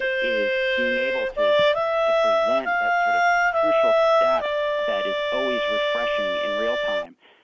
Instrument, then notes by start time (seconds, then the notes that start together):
clarinet
0.00 C5
1.36 D5
1.74 E5
2.64 F5
3.52 E5
4.40 D5